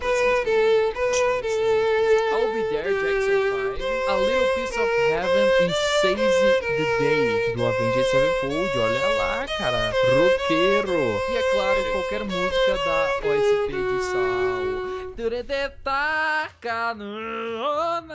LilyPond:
\new Staff \with { instrumentName = "violin" } { \time 4/4 \tempo 4 = 127 b'4 a'4 b'4 a'4~ | a'2 g'2 | c''2 ais'4 c''4 | d''4 c''4 ais'2 |
c''2 cis''2 | dis''4 c''4 cis''4 c''4~ | c''2 cis''8 c''8 cis''4 | gis'4 fis'2. | }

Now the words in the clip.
Gosto dessa música não. Agora ele tem meu respeito. I'll Be There, Jackson 5. A Little Piece of Heaven e Seize the Day, do Avenged Sevenfold. Olha lá, cara. Roqueiro. E é claro, Very qualquer rock. música da OST de Sal.